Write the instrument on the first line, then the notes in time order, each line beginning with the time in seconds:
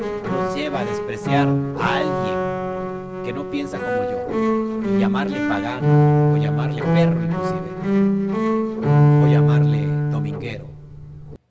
double bass
0.00 G#3
0.27 F#3
0.77 G#3
1.25 C#3
1.81 F#3
3.78 B3
4.32 A3
4.82 G3
5.31 D4
5.80 D3
6.83 E3
7.32 F#3
7.82 G3
8.33 A3
8.83 D3